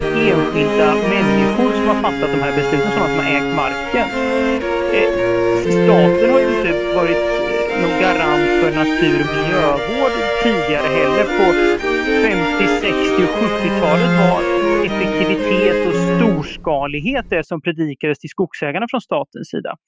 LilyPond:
<<
  \new Staff \with { instrumentName = "violin" } { \time 4/4 \tempo 4 = 117 dis''1 | f''1~ | f''4 cis''2 c''4~ | c''4 d''2 f''4~ |
f''4 g''2 f''4~ | f''4 dis''4 f''4 g''4 | f''4 dis''2 f''4 | cis''4 dis''4 c''4 cis''4 | }
  \new Staff \with { instrumentName = "violin" } { \time 4/4 g'4 gis'4 ais'4 gis'4~ | gis'2.~ gis'8 ais'8 | c''4 ais'8 a'8 ais'4 a'4 | c''4 ais'2.~ |
ais'2 dis''4 d''4~ | d''4 c''4 ais'8 gis'8 g'8 a'8 | ais'8 gis'8 g'4 c''2~ | c''8 ais'16 gis'16 ais'4 gis'2 | }
  \new Staff \with { instrumentName = "viola" } { \time 4/4 ais4 c'4 ais8 dis'8 c'4 | cis'1 | c'4 f'2.~ | f'2. dis'4 |
f'4 dis'8 f'8 g'8 gis'8 ais'4~ | ais'4 g'4 f'4 ais8 c'8 | d'4 dis'4 gis'2 | f'4 dis'2 cis'4 | }
  \new Staff \with { instrumentName = "cello" } { \time 4/4 dis4 gis4 g4 gis4 | cis2. cis'4 | a4 ais4 ais,4 f4 | a4 ais2 c'4 |
d'4 dis'4 dis4 ais4~ | ais4 c'4 d'4 dis'4 | ais4 c'8 ais8 gis8 g8 f4 | ais8 gis8 g8 dis8 gis4 f4 | }
>>